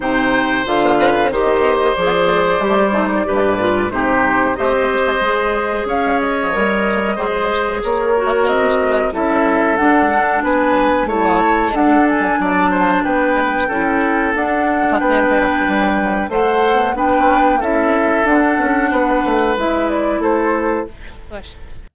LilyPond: <<
  \new Staff \with { instrumentName = "flute" } { \time 4/4 \tempo 4 = 92 g''4 f''4 dis''4 d''4~ | d''2 c''4 dis''4~ | dis''4 f''8 dis''2~ dis''8 | cis''4 dis''4 e''4 fis''4 |
gis''4 a''4 fis''8 gis''8 a''4 | g''2 fis''4 g''4~ | g''4 fis''4 g''4 e''4 | fis''2 e''8 d''8 c''4 | }
  \new Staff \with { instrumentName = "oboe" } { \time 4/4 c''4. b'8 c''2~ | c''4 b'4 g'4 c''4~ | c''4 cis''2 c''4 | ais'2 a'2 |
b'4 cis''4 a'4 d''8 c''8 | b'4 a'2 b'4~ | b'4 c''4 b'4 a'4~ | a'4 b'2 a'4 | }
  \new Staff \with { instrumentName = "clarinet" } { \time 4/4 dis'4 f'4 g'4 gis'4 | g'8 dis'8 g'8 f'8 dis'4 g'4 | gis'2 ais'4 gis'4~ | gis'8 fis'4. e'4 d'4~ |
d'4 e'4 d'2~ | d'4 e'4 d'2~ | d'4 a'4 d'4 e'4 | d'2 e'2 | }
  \new Staff \with { instrumentName = "bassoon" } { \time 4/4 c4 d4 dis4 f4 | g4 g,4 c4 c'4 | gis4 cis'4 g4 gis4 | ais4 c'4 cis'4 d'4 |
b4 a4 d'4 fis4 | b4 cis'4 d'4 b4 | g4 a4 b4 cis'4 | d'8 cis'8 b8 a8 gis4 a4 | }
>>